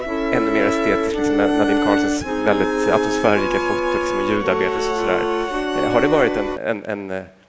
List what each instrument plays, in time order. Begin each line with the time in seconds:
0.00 bassoon C#4, clarinet E4, violin E5
0.07 viola A4
1.12 bassoon D4, clarinet D4, violin F#5
2.20 bassoon C4, clarinet D#4, viola G#4, violin G#5
3.32 bassoon B3, clarinet F4, viola C#5
4.40 bassoon A3, clarinet F#4, violin F#5
4.94 clarinet F4
5.49 bassoon D4, clarinet F#4
6.05 viola B4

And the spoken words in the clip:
ännu mer estetisk, liksom med Nadine Carlsens väldigt atmosfärrika foto liksom, och ljudarbete. Och sådär. Eh, har det varit en, en, en eh,